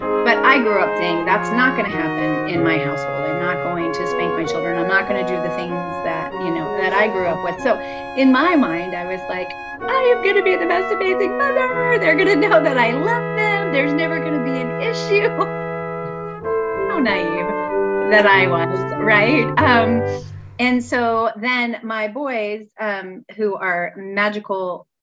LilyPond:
<<
  \new Staff \with { instrumentName = "trumpet" } { \time 4/4 \tempo 4 = 95 gis'8 ais'8 c''4 cis''4 dis''4 | f''2 cis''4 fis''8 gis''8~ | gis''2 ais''2 | gis''2.~ gis''8 fis''8~ |
fis''8 e''4 dis''4 e''4.~ | e''1~ | e''2 c''4 d''8 c''8 | b'4 a'2 g'4 | }
  \new Staff \with { instrumentName = "horn" } { \time 4/4 dis'4 gis'2 ais'8 c''8 | cis''2 gis'4 cis''4 | dis''4 cis''2.~ | cis''1~ |
cis''4. b'2~ b'8~ | b'1~ | b'2 a'2 | g'2 fis'4 d'4 | }
  \new Staff \with { instrumentName = "trombone" } { \time 4/4 c'8 cis'8 dis'4 f'4 fis'4 | gis'2 f'4 fis'4~ | fis'4 f'4 fis'2 | f'2.~ f'8 fis'8~ |
fis'2~ fis'8 gis'4.~ | gis'1~ | gis'2 e'4 d'4~ | d'4 e'4 d'8 c'8 b4 | }
  \new Staff \with { instrumentName = "tuba" } { \time 4/4 gis2 f4 dis4 | cis2 cis'8 b8 ais4 | b4 cis'4 fis8 gis8 ais8 fis8 | cis'2.~ cis'8 ais8~ |
ais4. b4 e4.~ | e1~ | e2 a8 g8 fis4 | g4 c4 d4 g,4 | }
>>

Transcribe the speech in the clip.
But I grew up saying that's not going to happen in my household. I'm not going to spank my children. I'm not going to do the things that, you know, that I grew up with. So in my mind, I was like, I am going to be the most amazing mother. They're going to know that I love them. There's never going to be an issue. How naive that I was, right? Um, and so then my boys, um, who are magical,